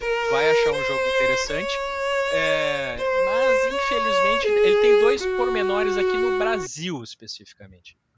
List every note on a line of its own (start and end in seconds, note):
0.00 0.72 A#4
0.72 1.46 C5
1.47 2.96 C#5
2.98 3.70 C5
3.70 4.43 C#5
4.43 5.17 G#4
5.20 6.67 F#4